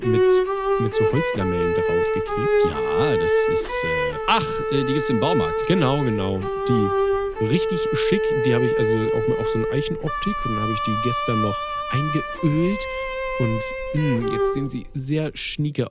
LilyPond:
\new Staff \with { instrumentName = "viola" } { \time 4/4 \tempo 4 = 131 fis'4 g'4 a'8 b'8 a'4~ | a'4 gis'4 a'2 | b'4 a'2.~ | a'2 g'2 |
a'1~ | a'2 d''2~ | d''2. c''4~ | c''2~ c''8 b'8 g'4 | }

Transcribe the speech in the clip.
mit, mit so Holzlamellen darauf geklebt. Ja, das ist. Äh, ach, äh, die gibt's im Baumarkt. Genau, genau. Die richtig schick. Die habe ich also auch auf so eine Eichenoptik und dann habe ich die gestern noch eingeölt und mh, jetzt sehen sie sehr schnieke